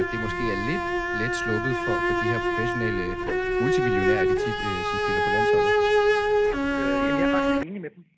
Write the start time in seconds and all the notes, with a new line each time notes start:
0.00 F4
3.30 F#4
4.37 G#4
6.53 C#4